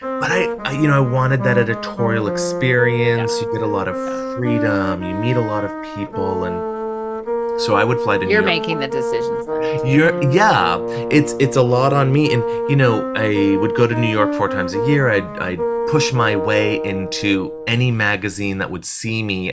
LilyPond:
\new Staff \with { instrumentName = "bassoon" } { \time 4/4 \tempo 4 = 108 c'8 ais8 gis4. g8 gis8 g8 | f4 ais2 c'4 | d'4 dis'2 a4~ | a4 ais2 a4 |
ais4 dis4 f4 ais,4~ | ais,2 ais4 c'4 | ais4 dis'8 d'8 c'8 ais8 gis4 | ais4 dis2. | }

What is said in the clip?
But I, I you know, I wanted that editorial experience. You get a lot of Yeah. freedom, you meet a lot of people and So I would fly to New York. You're making the decisions then. too. You're yeah, it's it's a lot on me, and you know I would go to New York four times a year. I'd I'd push my way into any magazine that would see me.